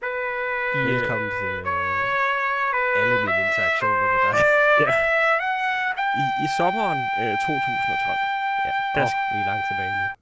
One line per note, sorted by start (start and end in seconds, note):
0.02 1.64 B4
1.64 2.72 C#5
2.72 3.26 B4
3.26 3.80 E5
3.81 4.32 C5
4.32 4.86 D5
4.86 5.39 E5
5.39 5.93 F#5
5.96 10.15 G5